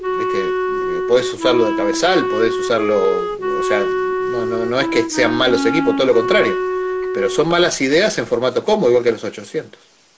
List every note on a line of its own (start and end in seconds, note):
0.00 1.35 F#4
1.37 2.04 E4
2.04 2.72 F#4
2.73 3.38 G#4
3.38 4.73 F#4
4.76 5.09 E4
5.09 5.43 D#4
5.43 6.09 C#4
6.09 7.43 F#4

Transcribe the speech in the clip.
¿viste? Podés usarlo de cabezal, podés usarlo, o sea, no, no, no es que sean malos equipos, todo lo contrario, pero son malas ideas en formato combo, igual que los 800.